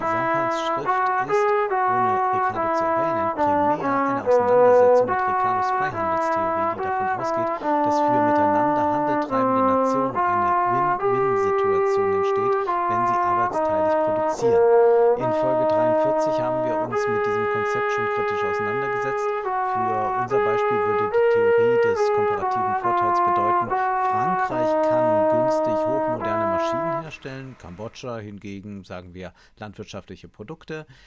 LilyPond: \new Staff \with { instrumentName = "trombone" } { \time 4/4 \tempo 4 = 71 e'4 fis'8 gis'8 fis'4 e'4 | d'8 cis'8 b4 fis'4 e'4 | fis'8 e'8 d'2 c'4 | f'4 g'2 f'4 |
dis'4 ais4 dis'2 | gis'2. fis'4 | gis'4 ais'4 gis'8 fis'8 f'4 | fis'4 dis'2 e'4 | }